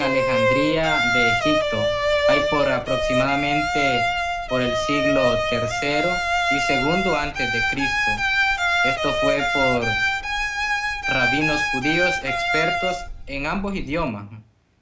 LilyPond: \new Staff \with { instrumentName = "violin" } { \time 4/4 \tempo 4 = 147 c''2 f''4. dis''8 | d''2. dis''4 | f''2. dis''4~ | dis''2 f''2~ |
f''2 g''4 gis''4 | g''4 f''4 dis''4 f''4 | g''4 gis''2 g''4 | gis''4 g''4 f''2 | }